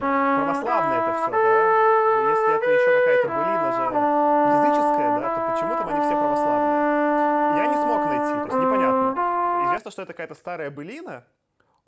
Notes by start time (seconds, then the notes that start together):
0.00 C#4
0.67 E4
1.32 A4
2.61 B4
3.27 E4
3.91 D4
5.21 E4
5.88 D4
8.50 C4
9.15 F4